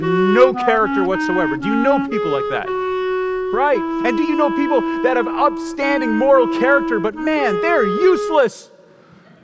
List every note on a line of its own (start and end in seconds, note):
0.00 0.53 F#4
0.53 0.79 B3
0.81 1.07 C#4
1.09 1.58 D#4
1.58 2.08 C#4
2.08 2.61 G#4
2.63 3.68 F#4
3.71 5.78 E4
5.78 6.30 D#4
6.30 7.09 E4
7.13 7.36 D#4
7.36 8.40 G#4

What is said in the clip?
no character whatsoever? Do you know people like that? Right. And do you know people that have upstanding moral character, but man, they're useless?